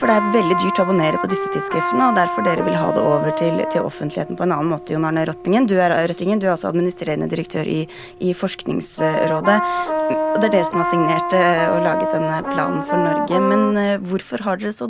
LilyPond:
\new Staff \with { instrumentName = "trombone" } { \time 4/4 \tempo 4 = 140 f'2. g'4 | f'2 dis'2~ | dis'4 f'2.~ | f'1~ |
f'1~ | f'4 dis'4 f'4 dis'4~ | dis'4 f'2 dis'4~ | dis'4 cis'4 d'4 c'4 | }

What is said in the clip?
for det er veldig dyrt å abonnere på disse tidsskriftene, og derfor dere vil ha det over til, til offentligheten på en annen måte. Jon Arne Røttingen, du er, Røttingen, du er altså administrerende direktør i, i Forskningsrådet. Det er dere som har signert eh, og laget denne planen for Norge. Men eh, hvorfor har dere så